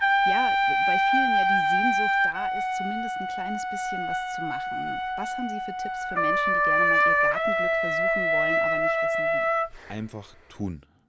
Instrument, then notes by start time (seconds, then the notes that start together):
trumpet
0.00 G5
2.34 F#5
6.15 D5
7.34 E5